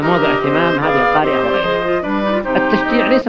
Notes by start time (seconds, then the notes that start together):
0.01 D#4 G4 A#4 D#5
0.20 D4
0.41 C4 C5
0.79 B3 G#4 D5 F5
1.20 C4 G4 C5 D#5
1.43 D5
1.62 F3 G#4 D#5
1.84 F4
2.02 G3 D4 B4 D5
2.23 D#4
2.32 F4
2.43 C3 D#4 G4 C5
2.82 C4 D#5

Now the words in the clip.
موضع اهتمام هذه القارئة وغيرها. التشجيع ليس